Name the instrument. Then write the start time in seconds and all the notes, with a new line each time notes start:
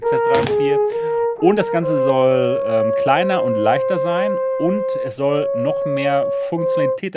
horn
0.02 A#4
0.46 G#4
0.91 A#4
1.38 G#4
1.58 A#4
1.81 C5
2.27 C#5
3.14 C5
5.19 C#5
6.54 C5